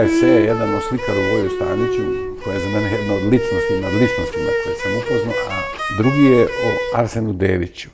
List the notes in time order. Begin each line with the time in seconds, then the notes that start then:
0.01 E4
0.48 A4
0.98 B4
1.43 F#4
2.41 B4
3.35 A#4
3.82 B4
4.32 A#4
4.79 B4
5.05 A#4
5.30 B4
5.50 C#5
5.78 D#5
6.02 C#5
6.48 B4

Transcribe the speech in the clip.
eseja, jedan o slikaru Voju Staniću, koja je za mene jedna od ličnosti nad ličnostima koje sam upoznao, a drugi je o Arsenu Deviću.